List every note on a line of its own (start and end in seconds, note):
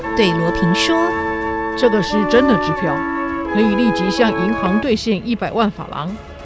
0.00 2.07 A3
0.00 2.07 E4
0.00 2.08 C#5
0.00 3.47 A5
2.07 2.76 D4
2.07 2.80 F#4
2.07 2.76 D5
2.76 3.45 C#4
2.76 4.83 E4
2.76 3.45 C#5
3.45 4.16 B3
3.45 4.14 G#4
3.45 4.83 G#5
4.15 4.48 A3
4.15 4.83 C#5
4.48 4.82 G#3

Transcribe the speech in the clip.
对罗平说。这个是真的支票，可以立即向银行兑现一百万法郎。